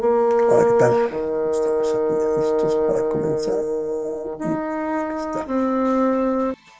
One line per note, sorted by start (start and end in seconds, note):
0.00 1.09 A#3
1.10 4.37 D#3
4.38 5.46 D#4
5.46 6.54 C4